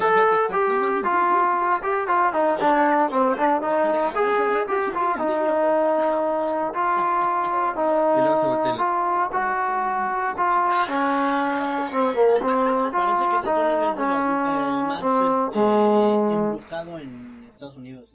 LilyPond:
\new Staff \with { instrumentName = "trombone" } { \time 4/4 \tempo 4 = 116 a'4 g'4 f'4. g'8 | f'8 dis'8 d'4 c'8 d'8 dis'4 | gis'4 g'8 f'8 dis'2~ | dis'4 f'2 dis'4~ |
dis'4 f'4 fis'2 | f'4 cis'2 c'8 ais8 | c'4 f'4 dis'4 cis'4~ | cis'4 c'4 gis2 | }